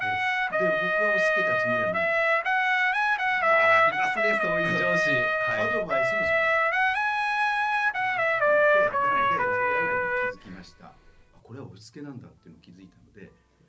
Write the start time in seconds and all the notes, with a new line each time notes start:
0.00 F#5
0.51 D#5
1.93 E5
2.44 F#5
2.93 G#5
3.18 F#5
3.41 E5
3.91 F#5
4.16 E5
4.39 D#5
5.89 E5
6.72 F#5
6.94 G#5
7.94 F#5
8.18 E5
8.40 D5
8.92 C#5
9.38 B4